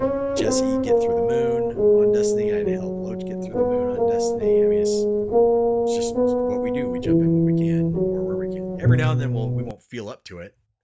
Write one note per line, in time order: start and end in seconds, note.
0.00 0.42 C#4
0.46 0.86 C4
0.86 1.74 A#3
1.77 2.63 G#3
2.63 3.51 F#3
3.54 3.96 B3
3.96 4.39 A#3
4.39 5.27 G#3
5.31 6.14 A#3
6.14 7.03 B3
7.05 7.93 E3
7.94 8.82 F#3
8.84 9.71 B2